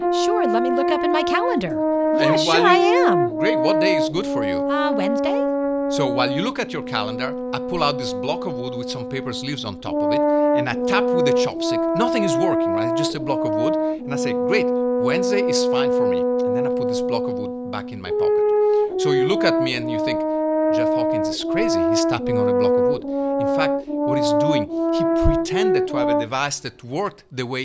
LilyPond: \new Staff \with { instrumentName = "horn" } { \time 4/4 \tempo 4 = 73 f'2 dis'4 f'4 | dis'4 cis'2. | b1 | d'4 b4 e'2 |
dis'4 b2.~ | b2 gis'4 fis'8 e'8 | dis'2 e'4 b4 | cis'4 d'4 e'4 fis'8 d'8 | }